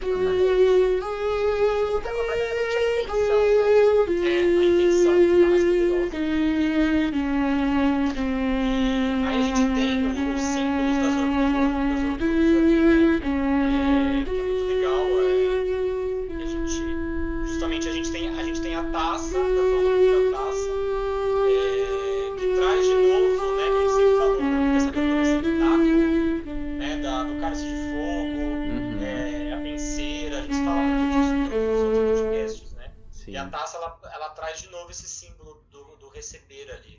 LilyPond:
\new Staff \with { instrumentName = "viola" } { \time 4/4 \tempo 4 = 59 fis'4 gis'4 ais'4 gis'4 | f'2 dis'4 cis'4 | c'2 cis'2 | e'4 cis'4 fis'2 |
e'2. fis'4 | g'2 fis'4 g'4 | cis'8 d'8 e'4 d'2~ | d'2 cis'4 a4 | }